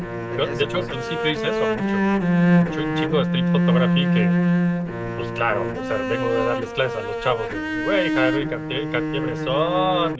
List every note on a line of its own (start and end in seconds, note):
0.00 0.88 A#2
0.90 1.34 A#3
1.34 1.78 A3
1.79 2.21 G3
2.21 2.65 F3
2.68 3.09 D#3
3.09 4.86 F3
4.87 5.76 A#2
5.76 6.62 C4
6.62 7.50 A#3
7.52 8.41 D#4
8.43 10.16 D#3